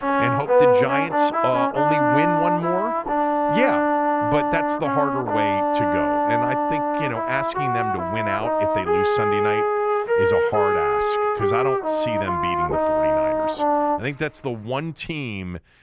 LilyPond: \new Staff \with { instrumentName = "trombone" } { \time 4/4 \tempo 4 = 137 cis'4 b4 cis'8 d'8 e'8 cis'8 | d'2 e'4 d'4~ | d'2. cis'4 | d'1~ |
d'16 e'4 fis'4 e'4 dis'8.~ | dis'16 gis'2~ gis'8. ais'4 | gis'2 g'4 dis'4 | f'4 dis'2 d'4 | }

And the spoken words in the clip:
and hope the Giants uh, only win one more? Yeah, but that's the harder way to go. And I think you know, asking them to win out if they lose Sunday night is a hard ask because I don't see them beating the 49ers. I think that's the one team